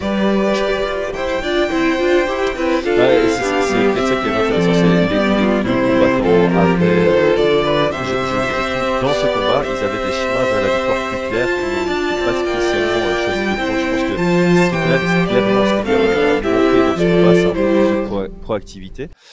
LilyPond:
<<
  \new Staff \with { instrumentName = "violin" } { \time 4/4 \tempo 4 = 106 d''2 g''2~ | g''4 f''2 e''4 | d''2 c''4 a'8 ais'8 | c''4 d''4 e''2 |
d''4 e''2. | a''2 g''2~ | g''4 a''4 g''4 d''4 | f''4 e''4 d''4 c''4 | }
  \new Staff \with { instrumentName = "violin" } { \time 4/4 b'2 c''8 d''8 c''4~ | c''8 b'8 a'4 g'4. a'8~ | a'4 g'8 f'8 e'4 f'8 g'8 | a'4. b'8 c''2 |
d''4 c''2.~ | c''4 d''2. | c''2. b'4 | a'4 g'4 a'4 g'4 | }
  \new Staff \with { instrumentName = "viola" } { \time 4/4 g'2~ g'8 f'8 e'8 f'8 | g'8 e'8 f'8 e'8 d'8 b8 c'4~ | c'4 b4 c'2 | f'2 g'2~ |
g'1 | f'1 | e'4 f'4 g'2 | c'8 d'8 e'4 f'4 e'4 | }
  \new Staff \with { instrumentName = "cello" } { \time 4/4 g4 g'8 f'8 e'8 d'8 c'8 d'8 | e'8 c'8 d'8 c'8 b8 g8 c'8 a8 | f4 g4 c4 f4~ | f8 dis8 d4 c4 c'4 |
b4 c'2. | f'8 e'8 d'8 c'8 ais8 a8 ais8 g8 | c'4 f4 e8 f8 g4 | a8 b8 c'4 f4 g4 | }
>>